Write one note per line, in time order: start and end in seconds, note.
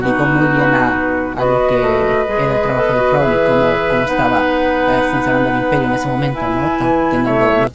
0.00 1.36 B2
0.00 1.37 D#4
0.00 1.35 F#4
0.00 1.37 B4
1.37 1.80 B3
1.37 2.27 F#4
1.37 7.24 B4
1.37 3.17 D#5
1.80 2.26 A3
2.27 2.72 G#3
2.27 2.72 G#4
2.74 3.18 B3
2.74 2.96 A4
2.96 3.18 F#4
3.17 4.07 E3
3.17 4.05 G#4
3.17 4.07 E5
4.05 6.32 B3
4.05 6.30 D#4
4.05 6.33 F#5
6.32 7.67 E4
6.32 6.79 E4
6.32 7.25 G#5
6.80 7.25 E3
7.25 7.67 A3
7.25 7.67 C#5
7.25 7.67 E5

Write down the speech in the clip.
ligó muy bien a, a, lo que era el trabajo de Throne y cómo, cómo estaba eh, funcionando el imperio en ese momento, ¿no? Tan, teniendo los